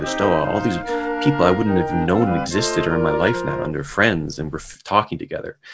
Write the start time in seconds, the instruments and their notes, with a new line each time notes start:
0.00 bassoon C4, clarinet D#4, oboe G4, flute D#5
0.17 bassoon A#3
0.41 bassoon G#3, oboe C5, flute F5
0.84 bassoon A#3, clarinet D4, oboe A#4
1.62 bassoon D#3, clarinet D#4, flute G5
1.87 clarinet D4
2.06 bassoon F3, clarinet C4, oboe A4, flute F5
2.25 bassoon G3, oboe B4
2.50 bassoon A3, clarinet F4, oboe C5, flute D#5
2.89 bassoon A#3, oboe A#4, flute D5
3.32 bassoon F3, flute C5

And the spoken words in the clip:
the stoa all these people i wouldn't have known existed are in my life now and they're friends and we're talking together.